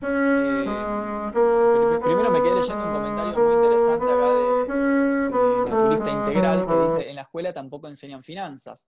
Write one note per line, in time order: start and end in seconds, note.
0.02 0.65 C#4
0.65 1.32 G#3
1.33 2.00 A#3
2.00 2.67 B3
2.67 3.34 G#3
3.34 3.98 A#3
3.98 4.65 B3
4.67 5.31 C#4
5.31 5.64 B3
5.70 5.98 A3
5.98 6.32 G#3
6.33 6.65 F#3
6.65 6.99 E3